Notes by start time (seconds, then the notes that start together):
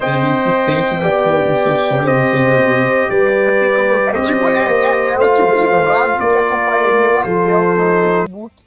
0.00 C4 C5 D#5 G5
1.01 B3 G4 D5
2.04 C4 C5 D#5
3.09 G3 B4 D5
4.13 C4 C5 D#5
4.66 A#3
5.16 A3 F4 F5
6.19 A#3 A#4 D5
7.23 F3 A4 C5
7.77 D#4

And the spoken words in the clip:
seja insistente na sua, nos seus sonhos, nos seus desejos. Assim como É tipo, né? é, é, é o tipo de frase que acompanharia uma selfie no Facebook.